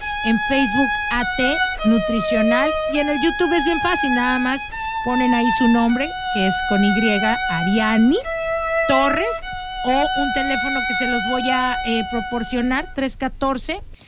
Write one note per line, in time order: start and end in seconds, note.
0.00 1.18 G#5
1.18 1.76 F#5
1.78 2.94 D#5
2.94 4.70 G#5
4.71 5.88 A5
5.88 8.23 F#5
8.24 9.41 E5
9.41 12.94 F#5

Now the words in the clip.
en Facebook AT Nutricional y en el YouTube es bien fácil, nada más ponen ahí su nombre, que es con Y, Ariani Torres, o un teléfono que se los voy a eh, proporcionar, 314